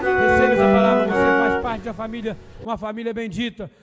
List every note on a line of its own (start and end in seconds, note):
0.00 0.27 B3
0.00 0.52 F#4
0.00 1.10 B4
0.00 0.56 F#5
0.27 0.54 A3
0.52 1.08 G3
0.52 0.79 G4
0.52 1.07 E5
0.80 1.07 B3
1.07 1.62 F#3
1.07 1.65 C#4
1.07 1.65 A#4
1.07 1.62 F#5